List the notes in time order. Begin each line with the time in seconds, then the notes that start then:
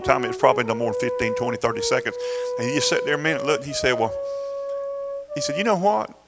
0.00 F#4
0.39 G#4
0.62 A#4
0.80 B4
1.63 A#4
2.04 B4
3.23 C#5
3.67 D#5
4.04 C#5
5.28 D5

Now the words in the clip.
time. It was probably no more than 15, 20, 30 seconds. And he just sat there a minute, looked, and he said, Well, he said, You know what?